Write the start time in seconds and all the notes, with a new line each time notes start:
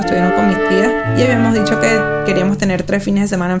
0.00 F3 D4 A4 F5
0.26 G3
0.51 A3 E5
1.03 A2 C#4
1.27 G4
1.53 D3 A3 F#4 D5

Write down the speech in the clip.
estuvieron con mis tías y habíamos dicho que queríamos tener tres fines de semana en